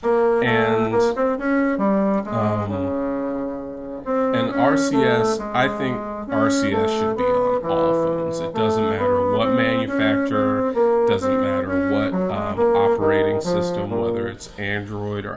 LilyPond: \new Staff \with { instrumentName = "bassoon" } { \time 4/4 \tempo 4 = 134 ais4 a4 ais8 c'8 cis'4 | g4 gis4 cis2~ | cis4 c'4 cis'4 a4 | gis2 cis'4 a4 |
b4 e2 a4 | b4 c'4 cis'4 c'4 | ais4 c'4 cis'4 fis8 gis8 | ais4 dis4 f4 ais,4 | }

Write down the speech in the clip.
And, um, and RCS, I think RCS should be on all phones. It doesn't matter what manufacturer, Doesn't matter what um, operating system, whether it's Android or